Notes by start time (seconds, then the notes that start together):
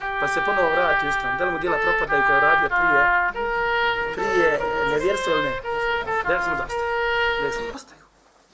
0.00 G4
1.65 A4
2.07 G4
2.69 F4
3.34 A#4
4.17 A4
4.58 A#4
4.99 C5
5.63 A#4
6.06 A4
6.23 F4
6.68 A#4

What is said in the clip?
pa se ponovo vrati u islam, da li mu djela propadaju koje je uradio prije, prije nevjerstva ili ne? Rekli smo da ostaju. Rekli smo da ostaju.